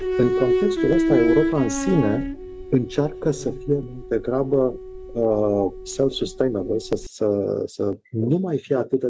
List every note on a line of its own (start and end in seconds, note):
0.00 0.76 F#4
0.76 1.55 E4
1.55 2.34 C#4
2.34 7.07 F#4